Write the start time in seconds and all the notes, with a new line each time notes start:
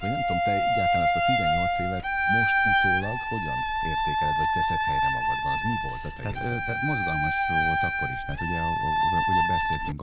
0.00 F5
2.02 G5
3.02 A5
6.34 G5
8.37 A5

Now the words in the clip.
vagy nem tudom, te egyáltalán ezt a 18 évet most utólag hogyan értékeled, vagy teszed helyre magadban? Az mi volt a te tehát, életedben? Tehát mozgalmas volt akkor is. Tehát ugye, ugye beszéltünk